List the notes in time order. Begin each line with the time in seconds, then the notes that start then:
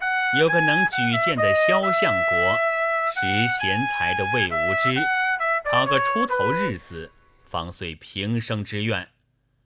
0.00 F#5
0.46 G#5
0.91 F#5
1.12 E5
1.37 D#5
1.82 E5
3.15 F#5
3.59 G#5
4.49 E5
4.95 F#5
5.39 E5
5.65 D5
5.85 C#5
6.29 B4